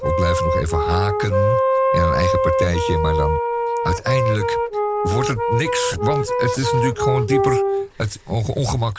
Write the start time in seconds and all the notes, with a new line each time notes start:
0.00 C5
0.65 G#4
1.29 C5
2.70 A#4
4.04 C5
4.36 A#4
4.68 G#4
5.35 A#4
5.62 B4
5.96 G#4
6.24 B4
6.61 A#4
6.94 G#4
7.25 G4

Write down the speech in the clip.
Of blijven nog even haken in een eigen partijtje. Maar dan uiteindelijk wordt het niks. Want het is natuurlijk gewoon dieper. Het onge- ongemak